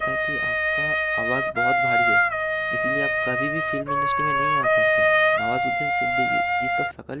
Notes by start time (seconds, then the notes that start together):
0.00 D#5
1.55 F5
2.30 D#5
3.86 C#5
4.63 D#5
5.37 F5